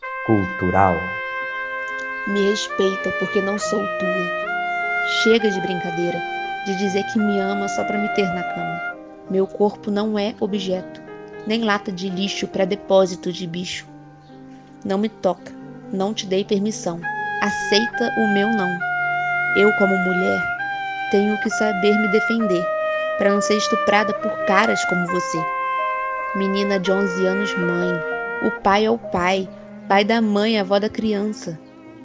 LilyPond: \new Staff \with { instrumentName = "trumpet" } { \time 4/4 \tempo 4 = 67 c''2. d''4 | dis''4 f''4 g''2 | f''2 g''2~ | g''1~ |
g''2. gis''4 | g''4 f''2 g''4 | f''4 dis''4 d''4 dis''8 f''8 | c''2 ais'2 | }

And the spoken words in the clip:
cultural. Me respeita porque não sou tua. Chega de brincadeira, de dizer que me ama só para me ter na cama. Meu corpo não é objeto, nem lata de lixo para depósito de bicho. Não me toca não te dei permissão. Aceita o meu não. Eu, como mulher, tenho que saber me defender para não ser estuprada por caras como você. Menina de 11 anos, mãe. O pai é o pai, pai da mãe, avó da criança.